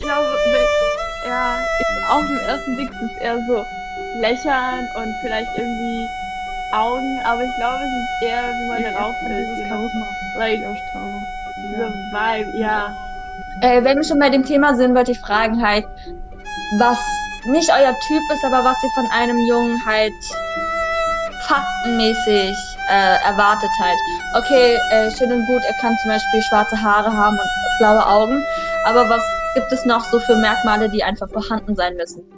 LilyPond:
\new Staff \with { instrumentName = "violin" } { \time 4/4 \tempo 4 = 62 d''4 e''2 fis''4~ | fis''1~ | fis''1~ | fis''1~ |
fis''4 gis''4 a''2~ | a''4 e''4 fis''4. g''8 | a''4 fis''4 g''2 | fis''4 e''2 fis''4 | }